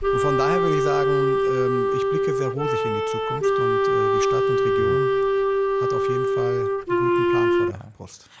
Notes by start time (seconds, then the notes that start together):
0.02 G4
2.56 A4
3.41 G4
6.87 F4